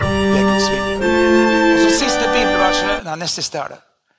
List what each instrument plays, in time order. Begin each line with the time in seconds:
0.00 double bass G3, viola G4, clarinet D5, violin A#5
0.99 double bass A3, viola F4, clarinet C5, violin A5
1.50 viola E4
1.99 double bass B3, viola D4, clarinet D5, violin G5